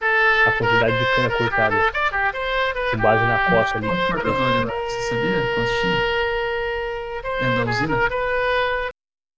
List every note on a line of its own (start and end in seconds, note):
0.01 0.62 A4
0.62 0.83 A#4
0.87 1.29 C5
1.29 1.50 A#4
1.50 1.69 G4
1.69 1.91 A4
1.93 2.11 D5
2.11 2.32 G4
2.33 2.74 C5
2.74 2.96 B4
2.98 3.82 G4
3.82 4.14 C5
4.16 4.23 A#4
4.23 4.66 C5
4.67 7.22 A#4
7.23 7.66 C5
7.66 7.87 G#4
7.88 8.09 A#4
8.10 8.91 B4